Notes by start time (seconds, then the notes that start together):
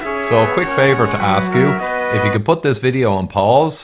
0.00 C#4 G#4 C#5 E5
0.30 B3
0.62 A#3 C#4 F#5
0.95 G#3
1.18 F#3 F#4 B4
1.51 A#4 E5
1.78 B3 B4 D#5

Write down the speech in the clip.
So, a quick favor to ask you if you could put this video on pause